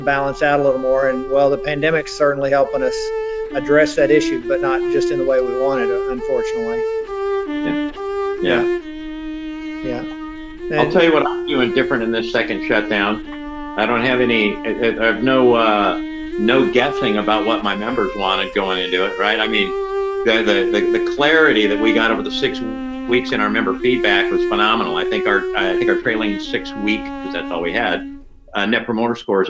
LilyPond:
\new Staff \with { instrumentName = "viola" } { \time 4/4 \tempo 4 = 68 g'2. a'4 | d'8 e'8 f'4 g'4 a'4 | g'8 d'8 g'8 f'8 dis'2 | f'2 dis'4 d'4~ |
d'4 dis'4. f'8 g'8 dis'8 | c''4 ais'4 g'4 f'4 | dis'8 d'8 c'2 f'4 | fis'4 f'8 dis'8 cis'2 | }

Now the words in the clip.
balance out a little more. And well, the pandemic's certainly helping us address that issue, but not just in the way we wanted, unfortunately. yeah, Yeah. Yeah. i'll tell you what i'm doing different in this second shutdown i don't have any i, have no uh no guessing about what my members wanted going into it right i mean the the the, the clarity that we got over the six weeks in our member feedback was phenomenal i think our i think our trailing six week because that's all we had uh, net promoter scores